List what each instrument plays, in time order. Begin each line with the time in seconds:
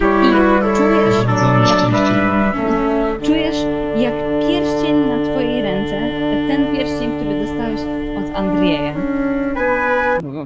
0.00 bassoon G3, viola E4, trumpet G4, flute C#5
0.31 trumpet F#4, flute B4
0.61 trumpet E4, viola A4, flute C#5
1.27 bassoon F#3, viola D4, trumpet A4, flute D5
1.89 bassoon G3, trumpet B4, flute E5
2.52 bassoon A3, viola C#4, trumpet A4
3.18 bassoon D3, viola D4, flute F#5
8.31 bassoon D4
8.93 bassoon C#4
9.54 bassoon B3, trumpet B4, flute G#5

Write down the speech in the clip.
i czujesz, Wrodzone jak- szczęście Leonardo. czujesz jak pierścień na twojej ręce, ten pierścień, który dostałeś od Andrieja. Długo